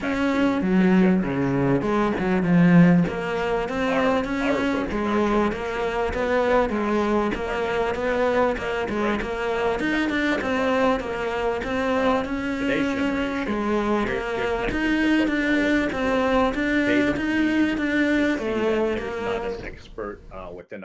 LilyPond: \new Staff \with { instrumentName = "cello" } { \time 4/4 \tempo 4 = 98 cis'4 fis4 cis4 gis8 fis8 | f4 ais4 c'4 cis'4 | gis4 ais4 b4 gis4 | ais4 b4 ais8 gis8 ais4 |
dis'8 d'8 c'4 ais4 c'4 | cis'2 gis4 ais4 | dis'4 d'4 c'4 d'4 | dis'4 d'4 a4 ais4 | }